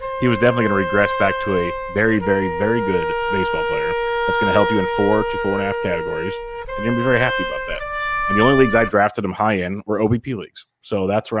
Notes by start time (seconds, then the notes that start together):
0.00 C5
2.20 A#4
6.67 C5
7.79 D5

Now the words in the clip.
He was definitely going to regress back to a very, very, very good baseball player. That's going to help you in four to four and a half categories, and you're going to be very happy about that. And the only leagues I drafted him high in were OBP leagues, so that's where